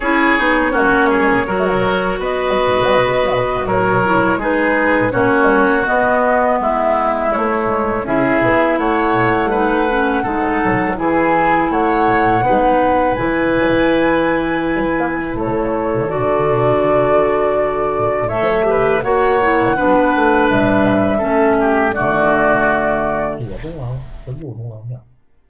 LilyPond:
<<
  \new Staff \with { instrumentName = "flute" } { \time 4/4 \tempo 4 = 82 cis''2. dis''4~ | dis''4 cis''4 b'4 cis''4 | dis''4 e''4 cis''4 e''4 | fis''2. gis''4 |
fis''2 gis''2~ | gis''4 cis''4 d''2~ | d''4 e''4 fis''2 | e''2 d''2 | }
  \new Staff \with { instrumentName = "oboe" } { \time 4/4 gis'4 fis'8 gis'8 ais'4 b'4~ | b'4 ais'4 gis'4 fis'4~ | fis'4 e'2 gis'4 | cis''4 b'4 a'4 gis'4 |
cis''4 b'2.~ | b'4 a'2.~ | a'4 cis''8 b'8 cis''4 b'4~ | b'4 a'8 g'8 fis'2 | }
  \new Staff \with { instrumentName = "clarinet" } { \time 4/4 e'8 dis'8 cis'4 fis'2~ | fis'4. e'8 dis'4 cis'4 | b2 a8 gis8 e'4~ | e'4 dis'8 cis'8 dis'4 e'4~ |
e'4 dis'4 e'2~ | e'2 fis'2~ | fis'4 a'8 g'8 fis'8 e'8 d'4~ | d'4 cis'4 a2 | }
  \new Staff \with { instrumentName = "bassoon" } { \time 4/4 cis'8 b8 ais4 fis4 b4~ | b4 fis4 gis4 ais4 | b4 gis4 a4 cis'8 b8 | a2 gis8 fis8 e4 |
a4 b4 e2~ | e4 a4 d2~ | d4 a4 ais4 b8 a8 | g4 a4 d2 | }
>>